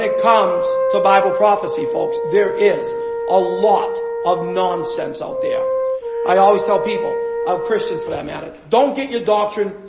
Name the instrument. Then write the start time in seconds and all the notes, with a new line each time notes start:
horn
0.00 C5
1.52 A#4
5.28 C5
6.01 A#4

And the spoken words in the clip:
it comes to Bible prophecy, folks, there is a lot of nonsense out there. I always tell people, uh, Christians for that matter, don't get your doctrine